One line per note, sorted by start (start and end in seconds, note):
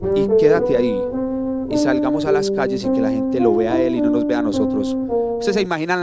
0.02 0.28 G3
0.28 0.56 A3
0.58 1.11 B3
1.11 1.68 C4
1.70 2.25 D4
2.25 2.81 G3
2.83 3.39 C4
3.39 3.67 F4
3.69 3.95 E4
3.95 4.52 D4
4.52 5.08 C4
5.08 5.65 A#3